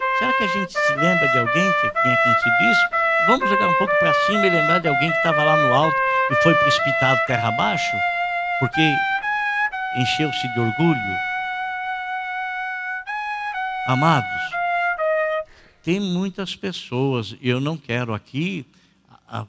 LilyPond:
\new Staff \with { instrumentName = "trumpet" } { \time 4/4 \tempo 4 = 124 c''4. d''8 e''4 d''4 | e''4 f''4 e''4 c''4 | d''4 e''4 f''8 e''8 d''4 | c''4 d''4 e''4 f''4~ |
f''2 g''4 gis''4 | fis''1~ | fis''2. gis''4 | fis''2 f''4 dis''4 | }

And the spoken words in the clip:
Será que a gente se lembra de alguém que tenha acontecido isso? Vamos olhar um pouco para cima e lembrar de alguém que estava lá no alto e foi precipitado terra abaixo, porque encheu-se de orgulho? Amados, tem muitas pessoas, eu não quero aqui